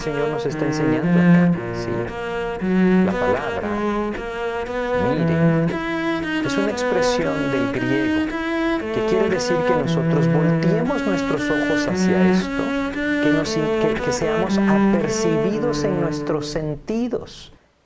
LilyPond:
\new Staff \with { instrumentName = "cello" } { \time 4/4 \tempo 4 = 116 ais4 dis4 f4 ais,4 | ais4 fis4 b8 ais8 gis4 | ais4 b4 e4 e'4 | dis'8 cis'8 b4 cis'4 dis'4 |
e'4 a4 b4 e4~ | e4 cis'4 d'4 fis4 | cis'4 d'4 a4 b8 a8 | g4 a4 d2 | }